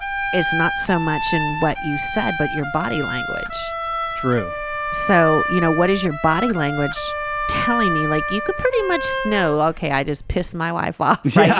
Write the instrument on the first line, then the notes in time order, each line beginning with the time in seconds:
oboe
0.00 G5
0.87 A5
1.75 G5
2.62 F5
3.49 E5
4.36 D5
6.09 E5
6.53 F5
6.95 D5
8.70 C5